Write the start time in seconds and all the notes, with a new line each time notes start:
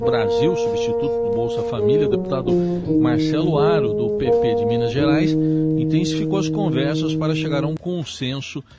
0.01 A#3
1.76 G#3
2.10 F#3
2.45 F3
2.85 D#3
3.53 G#3
4.24 A#3
4.97 D#3